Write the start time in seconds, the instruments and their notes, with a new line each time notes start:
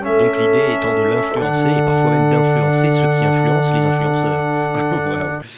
0.00 trombone C#4, horn A4, trumpet E5
0.07 tuba A3
1.38 tuba D3, trombone D4, trumpet F#5